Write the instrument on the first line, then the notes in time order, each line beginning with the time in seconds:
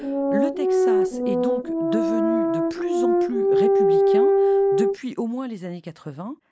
horn
0.00 C#4
0.54 F#4
1.11 B3
1.64 E4
2.75 F4
3.31 G4